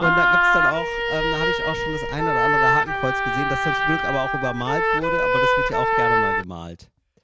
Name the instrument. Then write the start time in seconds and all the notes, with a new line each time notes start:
oboe
0.01 F4
0.72 A#4
2.18 A4
2.86 G4
4.66 A4
5.02 B4
5.71 A4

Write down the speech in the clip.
Und da gibt's dann auch, ähm, da habe ich auch schon das ein oder andere Hakenkreuz gesehen, das dann zum Glück aber auch übermalt wurde, aber das wird ja auch gerne mal gemalt.